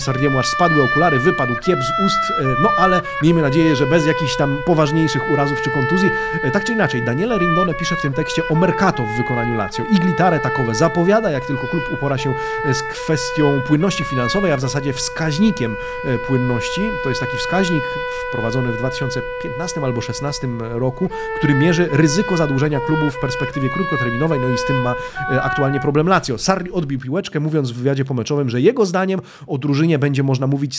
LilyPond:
\new Staff \with { instrumentName = "oboe" } { \time 4/4 \tempo 4 = 74 d''2 e''4 d''8. cis''16 | b'2 a'2~ | a'4 d''8 cis''8 b'8 a'8 gis'4 | a'2 b'4 a'4 |
b'4 cis''4 b'2~ | b'1~ | b'2 a'4 b'4 | ais'8 b'8 cis''4 b'4 fis'4 | }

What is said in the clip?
Sarriemu aż spadły okulary, wypadł kiep z ust, no ale miejmy nadzieję, nadzieję, że bez jakichś tam poważniejszych urazów czy kontuzji. E, tak czy inaczej, Daniele Rindone pisze w tym tekście o Mercato w wykonaniu Lazio. Iglitare takowe zapowiada, jak tylko klub upora się e, z kwestią płynności finansowej, a w zasadzie wskaźnikiem e, płynności. To jest taki wskaźnik wprowadzony w 2015 albo 2016 roku, który mierzy ryzyko zadłużenia klubu w perspektywie krótkoterminowej, no i z tym ma aktualnie problem Lazio. Sarri odbił piłeczkę, mówiąc w wywiadzie pomeczowym, że jego zdaniem o drużynie będzie można mówić